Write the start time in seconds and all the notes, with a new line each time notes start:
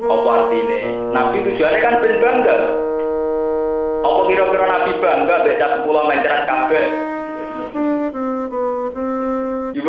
0.00 A#3
0.79 A#2
1.62 D#3
6.49 D#4
7.73 D4
8.12 C4
8.50 B3
8.94 C4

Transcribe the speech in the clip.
Apa artinya? Nabi tujuannya kan ben bangga. Apa kira-kira Nabi bangga beda sepuluh mencerat kabel? Ibu